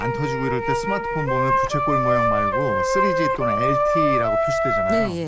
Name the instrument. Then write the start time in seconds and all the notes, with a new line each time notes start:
flute
0.00 A#4
1.26 C5
1.69 D5
2.52 C5
3.39 D5
4.23 E5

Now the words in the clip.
안 터지고 이럴 때 스마트폰 보면 부채꼴 모양 말고 3G 또는 LTE라고 표시되잖아요. 네,